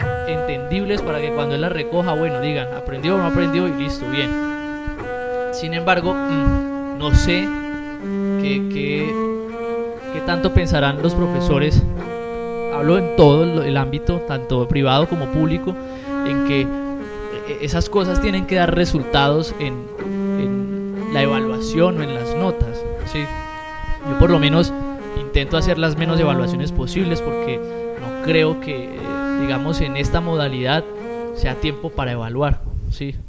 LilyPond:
\new Staff \with { instrumentName = "double bass" } { \time 4/4 \tempo 4 = 60 b4 ais4 b4 cis'4 | d'4 b4 cis'4 d'4 | g4 a8 ais8 c'4 f4 | ais2. c'4 |
cis'4 gis4 cis'8 c'8 ais8 gis8 | g4 a4 ais4 dis'4 | cis'4 gis8 fis8 f4 ais4 | c'4 cis'4 gis4 ais8 gis8 | }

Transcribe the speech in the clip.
entendibles para que cuando él las recoja, bueno, digan, aprendió o no aprendió y listo, bien. Sin embargo, mm, no sé qué, qué, qué tanto pensarán los profesores, hablo en todo el ámbito, tanto privado como público, en que esas cosas tienen que dar resultados en, en la evaluación o en las notas, ¿sí? Yo por lo menos intento hacer las menos evaluaciones posibles porque no creo que, eh, digamos, en esta modalidad sea tiempo para evaluar, ¿sí?